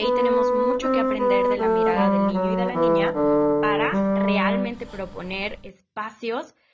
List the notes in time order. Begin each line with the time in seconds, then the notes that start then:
0.00 B3
0.81 C4
1.17 B3
1.58 A3
1.94 G3
2.32 F#3
2.72 E3
3.12 D3
3.91 G3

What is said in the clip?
ahí tenemos mucho que aprender de la mirada del niño y de la niña para realmente proponer espacios